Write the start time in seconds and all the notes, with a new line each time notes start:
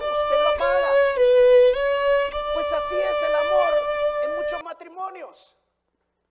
0.00 D5
0.59 C#5
1.16 B4
1.73 C#5
2.31 D5